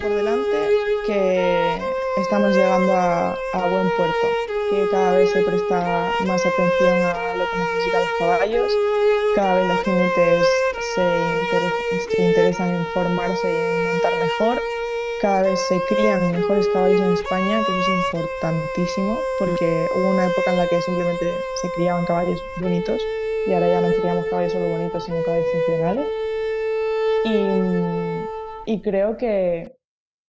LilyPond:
\new Staff \with { instrumentName = "violin" } { \time 4/4 \tempo 4 = 67 gis'4. ais'8 c''2 | ais'4 gis'4. ais'8 c''4 | ais'4. gis'4 ais'8 c''4 | ais'4. a'8 ais'2~ |
ais'4~ ais'16 c''4 gis'4 cis''8.~ | cis''16 c''2.~ c''8.~ | c''4~ c''16 a'2~ a'8. | b'4 a'2. | }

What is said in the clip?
por delante, que estamos llegando a, a buen puerto, que cada vez se presta más atención a lo que necesitan los caballos, cada vez los jinetes se, se interesan en formarse y en montar mejor, cada vez se crían mejores caballos en España, que eso es importantísimo, porque hubo una época en la que simplemente se criaban caballos bonitos y ahora ya no criamos caballos solo bonitos, sino caballos funcionales. Y, y creo que,